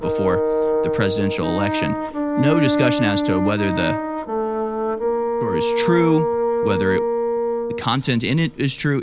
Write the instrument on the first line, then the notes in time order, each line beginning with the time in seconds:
bassoon
0.00 D#3
1.40 D#4
2.12 D4
3.55 D#4
4.26 A3
4.98 A#3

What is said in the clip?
before the presidential election. No discussion as to whether the story is true, whether it, the content in it is true.